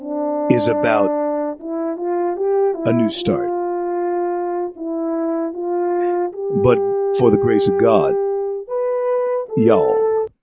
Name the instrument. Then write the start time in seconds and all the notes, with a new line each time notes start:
horn
0.00 D4
1.59 E4
1.96 F4
2.36 G4
2.74 E4
3.16 F4
4.75 E4
5.53 F4
6.32 G4
8.67 B4
9.48 A4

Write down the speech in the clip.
is about a new start. But for the grace of God, y'all,